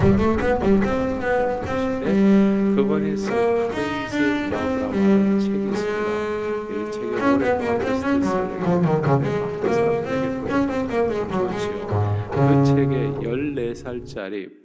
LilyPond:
\new Staff \with { instrumentName = "double bass" } { \time 4/4 \tempo 4 = 146 g8 a8 b8 g8 c'4 b4 | c'4 g2. | ais4 dis'4 d'4 c'4 | g2 gis2~ |
gis4. cis'8 b8 ais8 c'8 cis'8 | fis4 f8 dis8 cis8 gis4 ais8~ | ais8 c'4 cis'8 c'8 ais8 gis8 fis8 | gis4 gis,4 cis2 | }